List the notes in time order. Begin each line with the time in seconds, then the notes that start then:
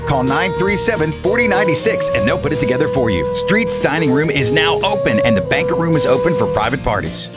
0.00 A#4
1.23 B4
1.80 C#5
2.41 B4
3.93 A4
4.26 G#4
4.84 C#5
5.44 B4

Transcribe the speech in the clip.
Call 937-4096 and they'll put it together for you. Street's dining room is now open and the banquet room is open for private parties.